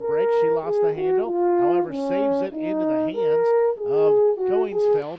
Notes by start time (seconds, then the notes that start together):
0.00 A#4
0.63 G#4
0.97 F#4
1.24 F4
1.87 C#4
2.51 D#4
3.13 A#4
3.76 G#4
4.36 F#4
4.70 G#4